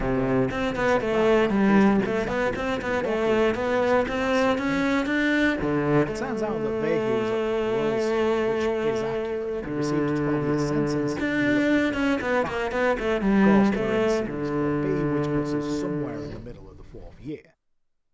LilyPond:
\new Staff \with { instrumentName = "cello" } { \time 4/4 \tempo 4 = 118 c4 c'8 b8 a4 g4 | a8 b8 c'8 b8 a4 b4 | c'4 cis'4 d'4 d4 | a1~ |
a2. d4~ | d2 d'4. cis'8 | b8 ais8 b8 a8 g4 a4 | d1 | }